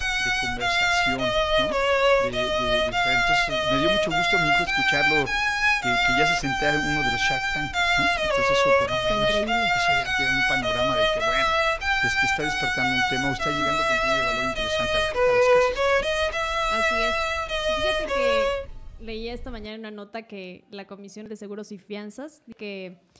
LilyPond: \new Staff \with { instrumentName = "violin" } { \time 4/4 \tempo 4 = 103 fis''4 f''4 dis''4 cis''4 | dis''4 f''4 dis''4 f''4 | g''4 gis''4 f''4 g''4~ | g''4~ g''16 f''8. dis''16 cis''4 dis''8.~ |
dis''16 f''4 fis''4 dis''4 e''8.~ | e''16 g''4 fis''4.~ fis''16 e''4~ | e''4 dis''4 b'4 cis''8 dis''8 | e''2 dis''4 cis''4 | }